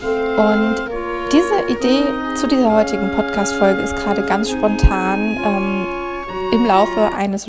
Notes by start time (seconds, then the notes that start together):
0.00 A3 C4 C5 F5
0.85 A#3 F4 A#4 C#5
1.79 C4 D#4 D#5
2.23 G#4
2.68 C#4 F5
4.46 C4 D#4 G#5
5.34 C#4 F4 C#5
6.25 F#3 F#4 A#5
6.69 F4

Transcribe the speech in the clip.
Und diese Idee zu dieser heutigen Podcast-Folge ist gerade ganz spontan ähm, im Laufe eines